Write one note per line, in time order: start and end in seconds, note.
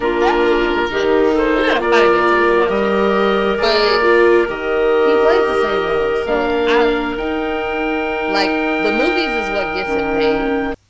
0.00 0.88 A#3
0.00 0.88 D4
0.00 0.91 F4
0.00 1.34 A#4
0.90 1.79 D#3
0.90 1.77 D#4
0.90 1.32 G4
1.32 1.77 A4
1.32 1.81 C5
1.77 2.69 A#3
1.77 2.67 F4
1.77 10.74 A#4
1.77 2.69 D5
2.67 3.58 G3
2.67 3.57 G4
2.67 3.57 D#5
3.57 4.48 A#3
3.57 4.02 G#4
3.57 4.47 D5
4.02 4.47 F4
4.48 6.25 D#3
4.48 6.27 G4
4.48 6.26 D#5
6.25 7.15 A#3
6.25 7.17 D4
6.25 7.15 F5
7.16 9.85 D#4
7.16 9.87 D#4
7.16 10.74 G5
9.86 10.74 D#3
9.86 10.74 C#4